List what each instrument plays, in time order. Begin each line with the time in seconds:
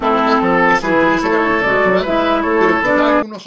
0.00 bassoon A3, clarinet C4, oboe E4, flute A4
0.41 bassoon F3, oboe A4
0.81 bassoon E3, clarinet E4, oboe G#4, flute B4
1.21 bassoon A3, oboe A4, flute C#5
1.62 bassoon G#3, clarinet F#4, flute D5
1.84 bassoon F#3
2.01 bassoon G#3, clarinet E4, oboe B4, flute E5
2.42 bassoon A3, oboe A4, flute C#5
2.80 bassoon B3, clarinet D4, flute D5
3.07 oboe G#4